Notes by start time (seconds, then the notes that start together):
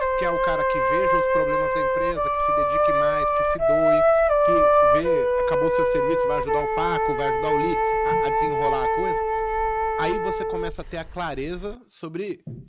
0.00 C5
2.15 D5
3.58 E5
4.29 D5
5.03 B4
6.46 A4